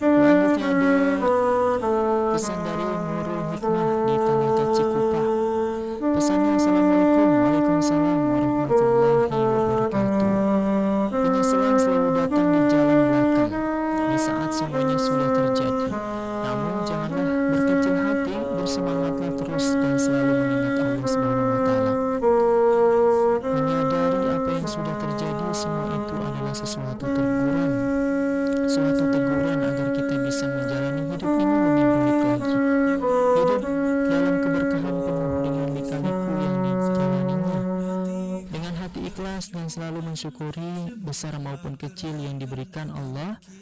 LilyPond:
\new Staff \with { instrumentName = "bassoon" } { \time 4/4 \tempo 4 = 50 d'8 cis'8 b8 a8 gis4 a4~ | a4 d'2~ d'16 ais8 a16~ | a16 g4 c'4 d'4 dis'8.~ | dis'16 c'4 gis4 cis'4 cis8.~ |
cis16 cis'4~ cis'16 c'4 ais4 c'8~ | c'8 gis2 cis'4.~ | cis'2 d'4 cis'8 b8 | cis'4 cis4 fis2 | }